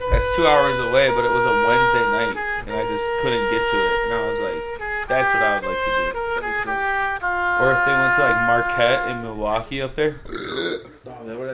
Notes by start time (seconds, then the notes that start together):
0.00 B4
1.06 A#4
2.34 G#4
2.69 A#4
4.79 G#4
5.08 G4
5.62 C5
6.14 A#4
6.41 G#4
6.66 G4
7.21 F4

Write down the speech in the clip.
That's two hours away, but it was a Wednesday night, and I just couldn't get to it. And I was like, that's what I would like to do. that'd be cool. Or if they went to like Marquette in Milwaukee up there, Oh, is that where